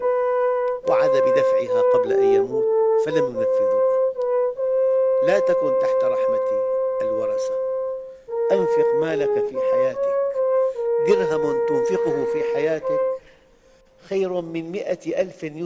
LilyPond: \new Staff \with { instrumentName = "horn" } { \time 4/4 \tempo 4 = 145 b'2 c''2 | b'4 g'4 a'4. b'8 | c''2 b'4 c''4~ | c''1~ |
c''1 | ais'2 gis'4 c''4 | cis''4 c''4 ais'2~ | ais'2. c''4 | }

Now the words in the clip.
وعد بدفعها قبل أن يموت فلم ينفذوها. لا تكن تحت رحمة الورثة. أنفق مالك في حياتك. درهم تنفقه في حياتك خير من مئة ألف